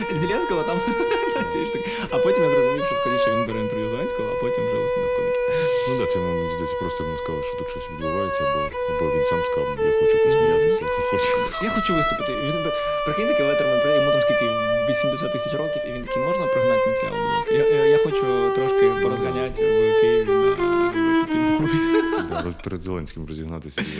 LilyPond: \new Staff \with { instrumentName = "violin" } { \time 4/4 \tempo 4 = 86 ais'2. b'4 | cis''4 b'2.~ | b'2.~ b'8 cis''8~ | cis''8 b'4. a'4. b'8~ |
b'8 e''4 d''2~ d''8~ | d''2. c''4~ | c''8 ais'8 a'4 g'2 | a'4 g'8 f'8 e'8 dis'8 e'4 | }